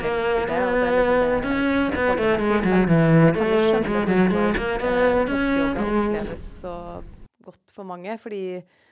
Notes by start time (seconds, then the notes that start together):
0.00 A#3
0.48 B3
1.43 C#4
1.95 B3
2.17 A3
2.39 G#3
2.64 F#3
2.87 E3
3.34 A3
3.86 G#3
4.07 F#3
4.30 G#3
4.57 A#3
4.80 B3
5.27 C#4
5.76 G#3